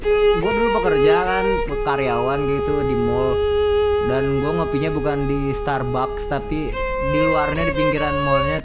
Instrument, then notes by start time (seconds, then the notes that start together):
violin
0.03 G#4
0.43 A#4
0.84 G#4
1.26 A#4
1.68 G#4
6.72 C5
7.55 C#5
7.74 C5
7.95 C#5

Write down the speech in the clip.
gue dulu pekerja kan karyawan gitu di mall dan gue ngopinya bukan di Starbucks tapi di luarnya di pinggiran mallnya